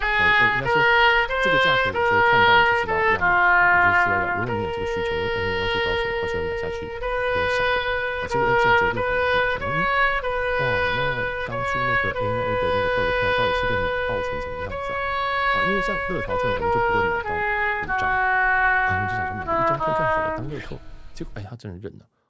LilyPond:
\new Staff \with { instrumentName = "oboe" } { \time 4/4 \tempo 4 = 94 gis'4 ais'4 c''4 ais'4~ | ais'8 a'8 f'2 ais'4~ | ais'2. b'4~ | b'4 ais'4 b'4 cis''4 |
b'2 cis''4 b'4~ | b'2. cis''4~ | cis''4. b'8 ais'4 gis'4 | fis'2~ fis'8 e'8 dis'4 | }